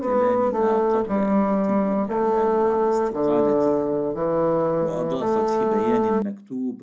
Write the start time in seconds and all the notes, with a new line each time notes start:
0.00 B3
0.52 A3
1.08 G3
2.07 A3
3.13 D3
4.14 E3
5.19 A3